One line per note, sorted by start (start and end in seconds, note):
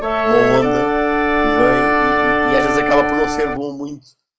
0.00 0.59 A3
0.00 3.57 A4
0.00 0.60 C#5
0.00 0.62 E5
0.61 3.57 D4
0.61 3.57 D5
0.61 3.57 F#5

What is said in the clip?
uma onda que vem e, e, e, às vezes acaba por não ser bom muito